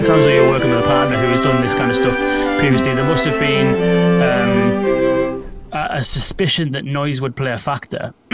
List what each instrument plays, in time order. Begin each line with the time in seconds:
0.00 cello A3, viola E4, violin A4 C5
0.29 viola F4
0.55 cello B3, viola E4, violin G4 D5
0.80 viola D4
1.09 viola C4, cello C4, violin E5
1.64 cello B3, viola D4, violin G5
1.91 viola C4
2.18 viola D4
2.44 violin F5
2.70 viola C4, cello C4, violin E5
2.97 cello B3
3.27 cello A3, violin A4
3.53 cello G3
3.76 cello F3, violin D5
4.30 cello G3, viola B3, violin G4
4.82 cello C3, viola E4, violin C5